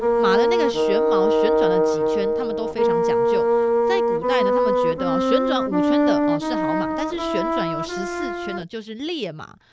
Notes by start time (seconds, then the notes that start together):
0.00 A#3
0.73 D#3
2.75 A#3
4.20 B3
4.97 C4
5.70 D4
6.40 D#4
7.17 E4
7.88 F4